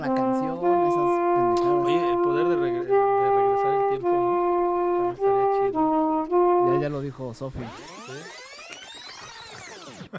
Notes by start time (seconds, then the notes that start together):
0.00 C4
0.57 F4
2.85 G4
3.98 F4
5.17 G4
5.70 D#4
6.27 F4